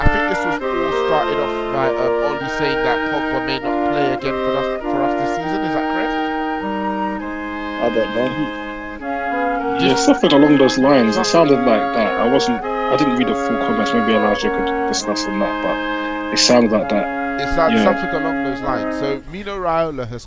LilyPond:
<<
  \new Staff \with { instrumentName = "flute" } { \time 4/4 \tempo 4 = 100 f''4 dis''2 d''4 | g''2 f''4 dis''4 | f''4 g''2 ais''4 | gis''2. f''4 |
fis''4 gis''2 f''4 | fis''4 gis''4 f''2 | fis''4 gis''2. | f''2. dis''4 | }
  \new Staff \with { instrumentName = "oboe" } { \time 4/4 a'8 ais'8 c''2 ais'4~ | ais'2. c''4 | ais'1 | c''2. gis'4 |
ais'4 gis'4 c''4 cis''4~ | cis''4 dis''4 cis''2~ | cis''4 c''2. | gis'1 | }
  \new Staff \with { instrumentName = "clarinet" } { \time 4/4 d'4 g'4 f'2 | dis'2 f'4 g'4 | f'4 dis'2.~ | dis'2. cis'4~ |
cis'4 dis'4 gis'2 | ais'4 gis'2. | cis'4 dis'2. | cis'2. dis'4 | }
  \new Staff \with { instrumentName = "bassoon" } { \time 4/4 d'4 c'8 ais8 a4 ais4 | dis4 dis'4 d'4 c'4 | d'4 dis'2 g4 | gis2. cis'8 b8 |
ais4 c'4 gis4 cis'4 | c'8 ais8 c'4 cis'4. b8 | ais4 gis2. | cis2 cis'4 c'4 | }
>>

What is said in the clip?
I think this was all started off by um, Oli saying that Pogba may not play again for us for us this season. Is that correct? I don't know. Yeah, something along those lines. It sounded like that. I wasn't. I didn't read the full comments. Maybe Elijah could discuss on that, but it sounded like that. It's that, Yeah. something along those lines. So Mino Raiola has